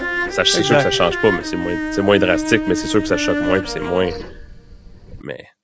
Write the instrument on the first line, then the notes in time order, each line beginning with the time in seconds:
cello
0.00 F4
0.29 G4
1.11 F4
1.41 D#4
3.09 D4
3.63 A#3